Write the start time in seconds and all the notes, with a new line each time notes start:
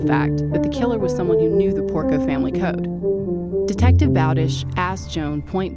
0.00 D3
0.51 D4
0.73 C4
0.99 B3
1.26 A3
1.50 G3
2.01 C4
2.51 F3
3.01 G3
3.25 F3
3.50 G3
3.77 F2
4.02 C3